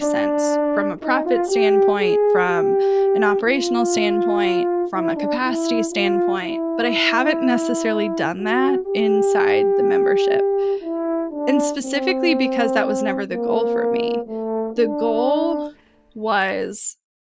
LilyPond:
\new Staff \with { instrumentName = "horn" } { \time 4/4 \tempo 4 = 122 d'2 dis'8 f'8 g'4 | gis'4 g'2 f'4~ | f'2 e'8 d'8 e'4 | f'4 e'2.~ |
e'4 fis'4 g'2~ | g'2 e'4 d'4 | c'2. ais4~ | ais4 a4 d'2 | }